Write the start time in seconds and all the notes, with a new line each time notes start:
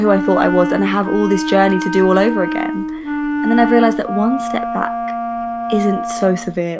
0.00 D4
1.00 D#4
3.02 D4
4.02 A#3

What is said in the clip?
who I thought I was and I have all this journey to do all over again. And then I've realized that one step back isn't so severe.